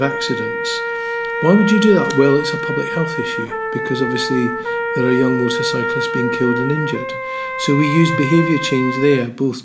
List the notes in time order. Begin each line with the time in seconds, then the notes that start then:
0.00 A#4
3.50 A4
4.64 A#4
6.94 C5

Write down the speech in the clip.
accidents. Why would you do that? Well, it's a public health issue because obviously there are young motorcyclists being killed and injured. So we use behaviour change there both